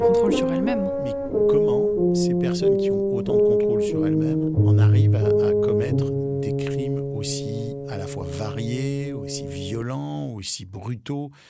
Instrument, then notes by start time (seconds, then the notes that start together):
tuba
0.00 A#3
0.32 C4
0.65 C#4
1.32 G#3
1.96 F3
2.60 G3
3.27 G#3
3.89 D#3
4.55 G#2
5.20 G#3
5.89 C#3